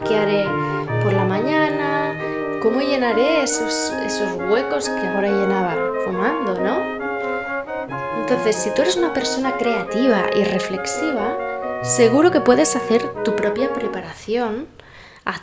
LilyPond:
<<
  \new Staff \with { instrumentName = "trumpet" } { \time 4/4 \tempo 4 = 137 ais'2 d''4 dis''4~ | dis''2. f''4 | fis''4 gis''4 f''8 fis''8 gis''4 | fis''4 f''8 dis''8 cis''4 dis''4 |
f''4. fis''8 gis''2~ | gis''8 fis''4 f''4 dis''4.~ | dis''8 f''4 fis''8 f''8 dis''4. | cis''2 b'4 cis''4 | }
  \new Staff \with { instrumentName = "horn" } { \time 4/4 g'4 f'8 g'8 gis'4 g'4~ | g'4 ais'4 c''4 ais'4~ | ais'4 gis'2. | ais'4 c''4 ais'4. gis'8~ |
gis'4 cis''8 c''8 cis''4. c''8~ | c''8 ais'4 gis'8 ais'8 c''4.~ | c''8 cis''2~ cis''8 b'4 | ais'2 gis'4. fis'8 | }
  \new Staff \with { instrumentName = "trombone" } { \time 4/4 dis'4 f'4 dis'8 d'8 dis'4~ | dis'4 g'2 f'4 | dis'2 cis'4 dis'4 | cis'4 c'4 f'4 dis'4 |
cis'8 c'8 cis'8 dis'8 f'4. dis'8~ | dis'8 cis'8 dis'8 f'8 g'8 gis'4.~ | gis'4. fis'2~ fis'8~ | fis'2 dis'4 cis'4 | }
  \new Staff \with { instrumentName = "tuba" } { \time 4/4 dis4 d4 ais,4 dis4~ | dis4 dis'8 d'8 c'4 d'4 | dis'4 c'4 cis'4 c'4 | ais4 a4 ais4 c'4 |
cis'2 cis8 dis8 f8 fis8 | gis8 ais8 c'8 cis'4 gis4.~ | gis8 cis'8 b8 ais4 b8 b,4 | fis2 gis4 ais4 | }
>>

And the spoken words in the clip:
¿Qué haré por la mañana? ¿Cómo llenaré esos, esos huecos que ahora llenaba fumando, ¿no? Entonces, si tú eres una persona creativa y reflexiva, seguro que puedes hacer tu propia preparación a